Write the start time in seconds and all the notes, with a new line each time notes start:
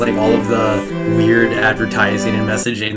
0.00 G3 B3 D4 G4
0.20 C4 A4
0.42 D4 G4 B4
0.88 E3 E4 C5
1.32 C3
1.76 G3 B3 D5
2.45 F#4